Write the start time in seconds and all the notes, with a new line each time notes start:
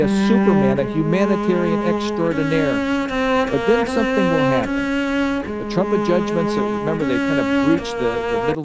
0.00 G3
0.76 G#3
2.31 C#4
3.09 C4
3.47 A#3
3.86 C4
4.64 C#4
5.46 G#3
7.00 C#4
7.78 A#3